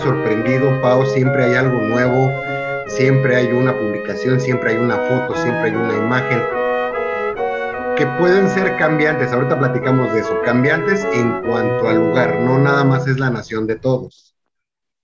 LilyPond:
<<
  \new Staff \with { instrumentName = "trumpet" } { \time 4/4 \tempo 4 = 147 dis''2. f''4 | dis''4 f''2 dis''4~ | dis''2. e''4 | fis''4 gis''4 fis''8 e''4. |
dis''4 e''4 fis''4 dis''4~ | dis''1 | e''4 cis''8 dis''8 e''2 | dis''4 e''2. | }
  \new Staff \with { instrumentName = "horn" } { \time 4/4 ais'4 c''2 cis''4 | dis''4. cis''16 c''16 cis''4 c''4~ | c''2 b'2~ | b'2 ais'4 b'4~ |
b'2 cis''4 b'4~ | b'1~ | b'4 a'4 gis'4 fis'4~ | fis'4 gis'2. | }
  \new Staff \with { instrumentName = "trombone" } { \time 4/4 g'2 gis'2~ | gis'1~ | gis'1 | dis'4 e'8 dis'8 cis'4 gis'4 |
fis'4 gis'4 fis'2~ | fis'1 | e'2. cis'4 | b1 | }
  \new Staff \with { instrumentName = "tuba" } { \time 4/4 dis'4 c'4 gis4 cis'4 | c'4 cis'4 cis4 gis4~ | gis1 | b4 e4 fis4 gis8 ais8 |
b4 ais8 gis8 ais4 b4~ | b1 | gis4 a8 b8 cis'8 gis8 a8 fis8 | b8 b,8 e2. | }
>>